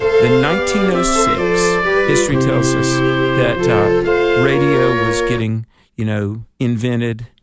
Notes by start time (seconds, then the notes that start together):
0.00 A3 A4 C5 F5
0.44 B3 G4 D5
0.92 C4 E5
1.14 A4 C5
1.26 A#4
1.37 F3 A4 D5
1.83 G3 G4 B4
2.05 F4
2.30 C3 E4 G4 C5
3.55 F3 F4 A4
4.03 A3 C5 F5
4.49 A#3 A#4 C#5